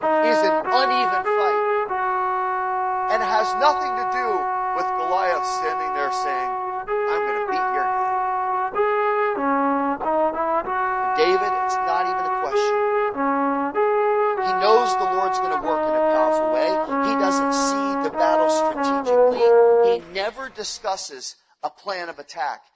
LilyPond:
\new Staff \with { instrumentName = "trombone" } { \time 4/4 \tempo 4 = 96 dis'4 fis'4 gis'4 fis'4~ | fis'1~ | fis'2. gis'4 | fis'2 gis'4 cis'4 |
dis'8 e'8 fis'2. | gis'4 cis'4 gis'4 fis'4~ | fis'4 dis'2 cis'4~ | cis'4 dis'4 cis'8 b8 ais4 | }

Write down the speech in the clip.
is an uneven fight. And it has nothing to do with Goliath standing there saying, I'm going to beat your guy. For David, it's not even a question. He knows the Lord's going to work in a powerful way. He doesn't see the battle strategically. He never discusses a plan of attack.